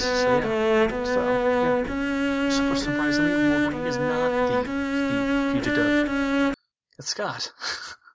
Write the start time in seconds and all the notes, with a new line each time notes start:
0.00 B3
0.42 A3
0.89 B3
1.87 C#4
2.84 D4
3.71 B3
4.65 C#4
5.65 D4
6.06 C#4